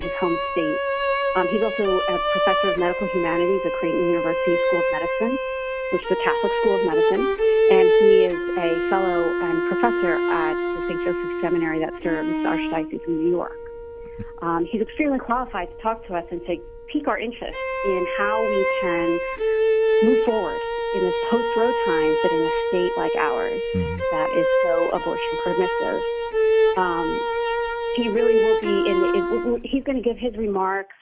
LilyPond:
\new Staff \with { instrumentName = "violin" } { \time 4/4 \tempo 4 = 65 cis''2 d''4 c''4~ | c''2~ c''8 ais'4 a'16 g'16 | a'4 f'2.~ | f'4 dis'4 ais'2~ |
ais'2. c''4~ | c''4 a'4 ais'2~ | ais'2 c''4 ais'4~ | ais'8 a'8 ais'4. a'8 f'4 | }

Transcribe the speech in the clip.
his home state. Um, he's also a professor of medical humanities at Creighton University School of Medicine, which is a Catholic School of Medicine, and he is a fellow and professor at the St. Joseph Seminary that serves the Archdiocese of New York. Um, he's extremely qualified to talk to us and to pique our interest in how we can move forward in this post Roe time, but in a state like ours mm-hmm. that is so abortion permissive. Um, he really will be in. It, he's going to give his remarks